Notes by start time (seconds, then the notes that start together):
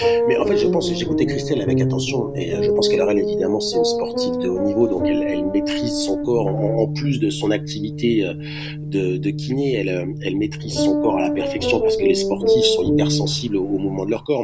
0.00 A#3
0.43 G#3
0.63 F#3
0.83 F3
1.05 D#3
1.24 C#3
1.66 C3
2.07 C#3
2.51 G#3
3.72 A#3
4.13 B3
4.55 C#4
4.99 D4
6.23 D3
10.75 D4
11.37 C#4
11.62 B3
11.79 A3
11.99 G3
12.42 A3
12.85 D3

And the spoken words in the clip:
Mais en fait, je pense, j'écoutais Christelle avec attention, et euh, je pense qu'elle elle évidemment, c'est une sportive de haut niveau, donc elle, elle maîtrise son corps en, plus de son activité euh, de, de kiné, elle, euh, elle maîtrise son corps à la perfection parce que les sportifs sont hyper sensibles au, mouvement de leur corps.